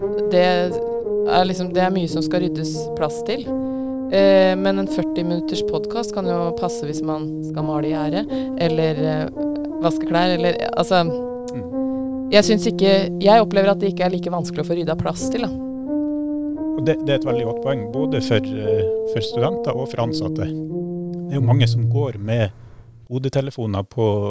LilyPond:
\new Staff \with { instrumentName = "tuba" } { \time 4/4 \tempo 4 = 87 gis4 ais8 gis8 fis8 f8 dis4 | ais4 c'4 d'4 dis'4 | gis4 ais4 dis4 dis'8 d'8 | c'8 ais8 c'8 d'8 dis'4 ais4 |
b4 c'4 f2~ | f2 c'4 d'4 | dis'4 ais4 c'4 a4 | ais4 dis4 f4 ais,4 | }